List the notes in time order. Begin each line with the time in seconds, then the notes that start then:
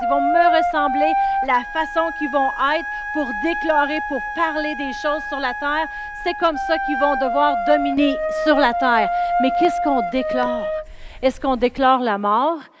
0.00 F5
0.74 G5
1.48 G#5
6.53 G5
7.23 F5
7.95 D#5
8.69 F5
10.12 D#5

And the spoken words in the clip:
Ils vont me ressembler la façon qu'ils vont être pour déclarer, pour parler des choses sur la terre. C'est comme ça qu'ils vont devoir dominer sur la terre. Mais qu'est-ce qu'on déclare? Est-ce qu'on déclare la mort?